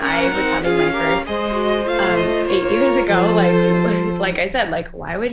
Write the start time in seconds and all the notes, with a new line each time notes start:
0.00 A#3 C#4 A#4 F#5
0.31 C4 D#4
0.61 C#4 F4 G#4 F5
0.92 G4 A#4
1.25 G#3 G#4 C5 D#5
1.51 F#4
1.85 A3 F4 F5
2.15 D#5
2.45 A#3 C#5
2.79 A#4
3.07 F3 A4 C5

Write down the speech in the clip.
I was having my first um, eight years ago, like like I said, like why would